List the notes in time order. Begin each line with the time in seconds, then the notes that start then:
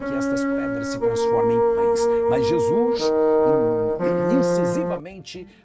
0.00 C#4
1.00 A#3
2.99 D#3
3.98 F3